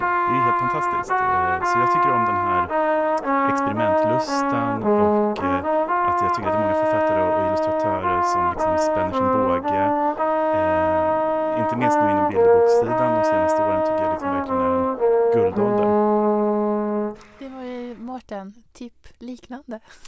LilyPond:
\new Staff \with { instrumentName = "trombone" } { \time 4/4 \tempo 4 = 112 f'2 fis'4 f'4~ | f'4 dis'4 cis'4 dis'4 | cis'4 gis4 cis'8 dis'8 f'4 | dis'2. f'4 |
dis'4 c'4 d'4 dis'4~ | dis'2 d'4 ais4 | dis'2~ dis'8 cis'8 c'4 | ais4 gis2. | }